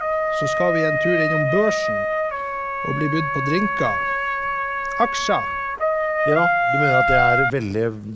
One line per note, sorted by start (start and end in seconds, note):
0.00 2.30 D#5
2.30 5.76 C#5
5.79 6.35 D#5
6.35 7.50 F5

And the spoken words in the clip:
Så skal vi en tur innom børsen og bli budt på drinker. Aksjer. Ja, du mener at det er veldig,